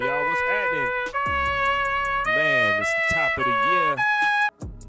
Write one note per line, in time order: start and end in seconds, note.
0.00 1.12 B4
1.12 2.25 C#5
2.25 2.80 D#5
2.80 3.37 E5
3.38 3.95 C#5
3.96 4.49 G#5